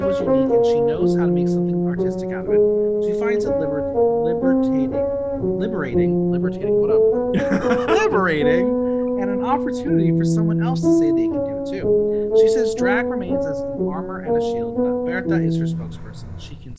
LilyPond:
\new Staff \with { instrumentName = "tuba" } { \time 4/4 \tempo 4 = 122 cis'8 c'8 ais4 f2 | fis4 gis2 cis'4 | ais4 c'4 cis'4 fis4 | f4 fis8 gis8 a8 b8 cis'8 b8 |
a8 fis8 b2. | e2 e'4 cis'4 | gis4 a4 b4 cis'4 | fis4 ais4 b4 e4 | }